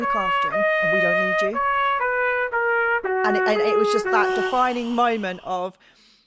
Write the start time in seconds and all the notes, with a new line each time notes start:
0.00 C#5
0.51 D#5
1.53 C#5
1.99 B4
2.52 A#4
3.04 F#4
3.54 G#4
4.04 F#4